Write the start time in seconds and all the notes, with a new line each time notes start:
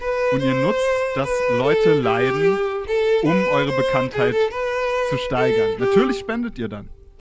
0.00 B4
0.39 C5
1.23 B4
1.63 A4
2.02 G4
2.87 A4
3.25 B4
3.67 C5
4.13 G#4
4.32 A4
4.50 B4
5.36 A4
5.78 G4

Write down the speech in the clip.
und ihr nutzt, dass Leute leiden, um eure Bekanntheit zu steigern. Natürlich spendet ihr dann.